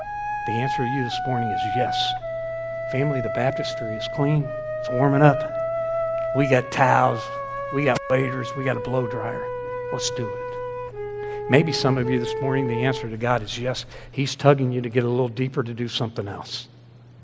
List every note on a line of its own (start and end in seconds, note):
0.00 1.09 G#5
1.09 2.18 F#5
2.20 4.38 E5
4.40 5.46 D#5
5.46 6.54 E5
6.54 8.72 C#5
8.72 10.90 B4
10.91 12.00 G#4
12.01 13.11 A4